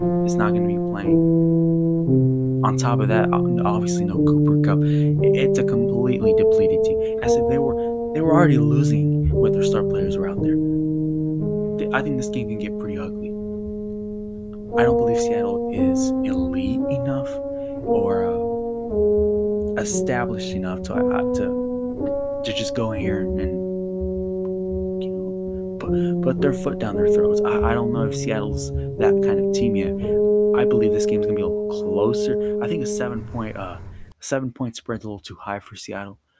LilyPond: \new Staff \with { instrumentName = "tuba" } { \time 4/4 \tempo 4 = 58 f4 e4 c4 f4 | d4 g4 a4 ais4 | d4 g4 dis4 gis4~ | gis2~ gis16 ais4 c'8.~ |
c'16 cis'4 ais4 gis4 fis8.~ | fis16 b4 cis'4 fis4.~ fis16~ | fis4 f8 fis8 gis4 cis4 | g4 gis2. | }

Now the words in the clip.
is not going to be playing. On top of that, obviously no Cooper Kupp. It's a completely depleted team, as if they were they were already losing with their star players were out there. I think this game can get pretty ugly. I don't believe Seattle is elite enough or uh, established enough to uh, to to just go in here and, and you know put put their foot down their throats. I, I don't know if Seattle's that kind of team yet. I believe this game's gonna be a little closer. I think a seven point uh seven point spread's a little too high for Seattle.